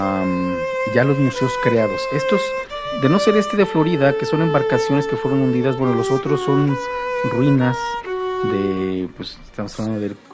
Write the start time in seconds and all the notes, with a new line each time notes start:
0.00 C5
1.33 B4
1.76 C5
2.69 D5
3.60 A4
5.81 G4
6.26 F#4
6.68 B4
7.59 A#4
8.05 F#4